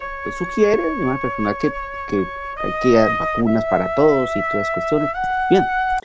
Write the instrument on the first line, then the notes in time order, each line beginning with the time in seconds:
flute
0.00 C#5
2.56 D#5
3.45 E5
5.14 F#5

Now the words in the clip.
pues, sugiere de manera personal que, que hay que vacunas para todos y todas las cuestiones. Bien.